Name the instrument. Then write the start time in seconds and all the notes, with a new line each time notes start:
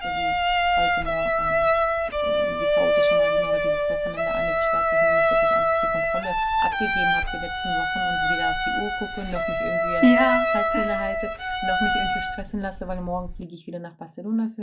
violin
0.00 F5
1.05 E5
2.12 D5
4.16 E5
6.23 A5
6.72 G5
7.26 F#5
9.34 E5
11.37 F#5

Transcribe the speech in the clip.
so wie heute morgen ähm, die chaotische Marina oder dieses Wochenende. Anni beschwert sich nämlich, dass ich einfach die Kontrolle abgegeben habe die letzten Wochen und wieder auf die Uhr gucke, noch mich irgendwie an ja. Zeitpläne halte, noch mich irgendwie stressen lasse, weil morgen fliege ich wieder nach Barcelona für